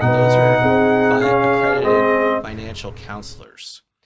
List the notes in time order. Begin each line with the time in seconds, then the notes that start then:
0.00 B2 D#4 B4 F#5
0.61 C4 G#4
1.20 C#4 F5
1.83 G#3 C4 D#5